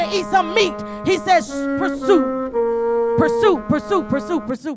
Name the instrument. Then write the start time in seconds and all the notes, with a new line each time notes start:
bassoon
0.00 G#3
1.46 C#4
2.00 C4
2.52 A#3
3.52 G#3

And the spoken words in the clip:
and eat some meat. He says, pursue, pursue, pursue, pursue, pursue,